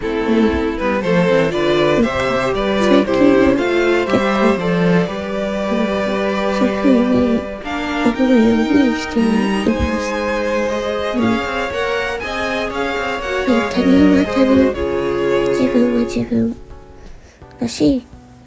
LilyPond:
<<
  \new Staff \with { instrumentName = "violin" } { \time 4/4 \tempo 4 = 118 a'4. b'8 c''4 d''4 | e''4 d''4 c''4 f''4 | e''4 d''2.~ | d''2. f''4 |
g''2 ais''4 gis''4~ | gis''4 dis''4 f''4 fis''4 | gis''4 f''4 fis''8 f''8 dis''4~ | dis''4 cis''2. | }
  \new Staff \with { instrumentName = "violin" } { \time 4/4 e'2 a'4 b'4 | c''4 b'4 g'4 c''4~ | c''2 b'2~ | b'2. ais'4~ |
ais'2. c''4~ | c''2 cis''2 | dis''4 cis''2. | c''4 gis'2. | }
  \new Staff \with { instrumentName = "viola" } { \time 4/4 c'4. b8 a8 c'8 f'4 | g'4. f'8 e'4 f'4 | g'4 a'4 g'2~ | g'2. d'4 |
dis'1~ | dis'4 gis'2 ais'4 | gis'2 fis'8 gis'8 ais'4 | gis'8 fis'8 f'2. | }
  \new Staff \with { instrumentName = "cello" } { \time 4/4 a4. g8 f8 e8 d4 | c4 g4 c4 a4 | g4 f4 g2~ | g2. ais4 |
dis'2 g4 gis4~ | gis2 cis'8 c'8 ais4 | c'4 cis'8 c'8 ais8 gis8 fis4 | gis4 cis2. | }
>>